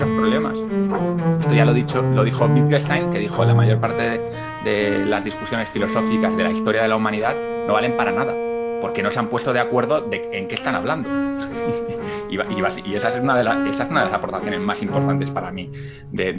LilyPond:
\new Staff \with { instrumentName = "double bass" } { \time 4/4 \tempo 4 = 125 a4. g8 f8 e8 d4 | c4 d4 f4 ais,4 | ais4 dis'4 d'4 dis'4 | a2. ais4~ |
ais1~ | ais2 c'4 cis'4 | ais4 gis4 fis4 b4 | cis'4 fis4 gis4 cis4 | }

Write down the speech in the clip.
los problemas. Esto ya lo, dicho, lo dijo Wittgenstein, que dijo la mayor parte de, las discusiones filosóficas de la historia de la humanidad no valen para nada, porque no se han puesto de acuerdo de en qué están hablando. y, esa, es una de las aportaciones más importantes para mí de,